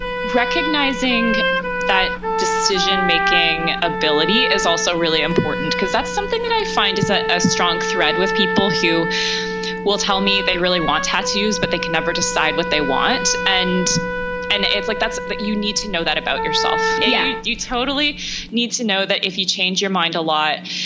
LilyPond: \new Staff \with { instrumentName = "oboe" } { \time 4/4 \tempo 4 = 110 b'2 c''4 b'4 | a'4 g'2 a'4~ | a'4 b'2. | a'1~ |
a'2~ a'8 b'4 cis''8~ | cis''8 b'2.~ b'8~ | b'1~ | b'2 a'2 | }